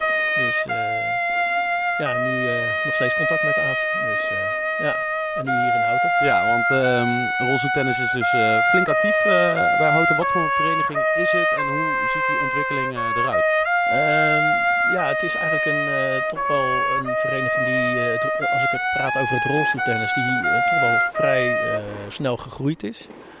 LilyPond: \new Staff \with { instrumentName = "trumpet" } { \time 4/4 \tempo 4 = 88 dis''4 f''2 dis''4~ | dis''1 | f''2 fis''2 | f''4 dis''4 f''4 cis''4 |
dis''4 c''2 cis''8 dis''8 | f''2 dis''2 | cis''4 dis''2 f''8 fis''8 | gis''4 fis''4 f''4 dis''4 | }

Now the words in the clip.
Dus ja, nu nog steeds contact met Aad. Dus ja, en nu hier in Houten. Ja, want um, rolstoeltennis is dus flink actief bij Houten. Wat voor een vereniging is het en hoe ziet die ontwikkeling eruit? Um, ja, het is eigenlijk een, toch wel een vereniging die, als ik het praat over het rolstoeltennis, die toch wel vrij snel gegroeid is.